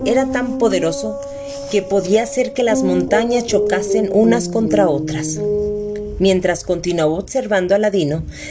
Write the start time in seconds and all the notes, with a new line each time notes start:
0.00 C4
0.76 C#4
2.69 C4
3.09 A#3
3.48 G#3
3.85 G3
4.22 F3
4.61 D#3
5.35 G#3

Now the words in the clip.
Era tan poderoso que podía hacer que las montañas chocasen unas contra otras. Mientras continuaba observando a Ladino,